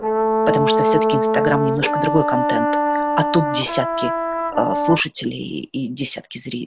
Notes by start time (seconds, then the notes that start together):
0.00 A3
1.83 D4
3.67 E4
4.53 D4